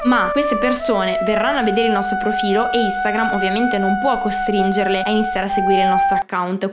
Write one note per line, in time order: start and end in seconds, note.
0.00 0.78 D5
0.78 1.55 E5
1.55 5.45 F#5
5.47 6.22 G5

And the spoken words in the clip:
Ma queste persone verranno a vedere il nostro profilo e Instagram ovviamente non può costringerle a iniziare a seguire il nostro account.